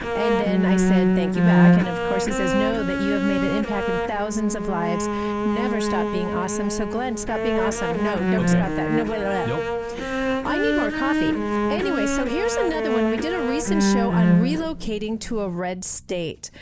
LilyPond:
\new Staff \with { instrumentName = "cello" } { \time 4/4 \tempo 4 = 132 ais4 fis2 f4 | ais4 c'4 cis'2 | ais4 gis2.~ | gis1 |
a4 ais8 gis8 fis8 f8 dis4 | ais2 c'4 d'4 | dis'4 gis4 cis'4 ais4 | a4 ais4 g4 f4 | }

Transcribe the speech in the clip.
And then I said thank you back, and of course he says no, that you have made an impact in thousands of lives. Never stop being awesome. So Glenn, stop being awesome. No, don't Okay. stop that. No, blah, blah. Nope. I need more coffee. Anyway, so here's another one. We did a recent show on relocating to a red state.